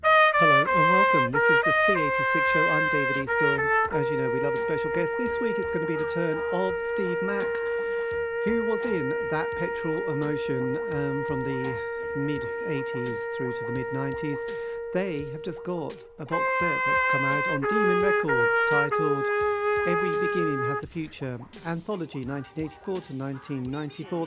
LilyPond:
\new Staff \with { instrumentName = "trumpet" } { \time 4/4 \tempo 4 = 92 dis''8 d''8 c''4 ais'8 dis''8 c''4~ | c''4 ais'8 a'8 ais'2~ | ais'1~ | ais'1~ |
ais'1~ | ais'1~ | ais'4 c''2 gis'4 | ais'4 gis'2. | }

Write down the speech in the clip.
Hello and welcome. This is the C86 show. I'm David Eastaugh. As you know, we love a special guest. This week it's going to be the turn of Steve Mack, who was in that petrol emotion um, from the mid 80s through to the mid 90s. They have just got a box set that's come out on Demon Records titled Every Beginning Has a Future Anthology 1984 to 1994.